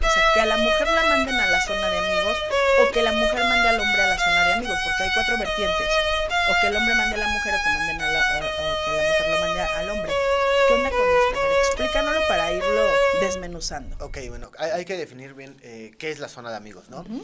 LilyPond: \new Staff \with { instrumentName = "violin" } { \time 4/4 \tempo 4 = 143 e''4 dis''4 e''4 fis''4 | dis''2 cis''4 dis''4 | f''4 fis''4 f''4 fis''4~ | fis''4 dis''2 f''4 |
fis''4 gis''2 fis''4 | dis''1 | cis''2 b'4 cis''4 | dis''2 cis''2 | }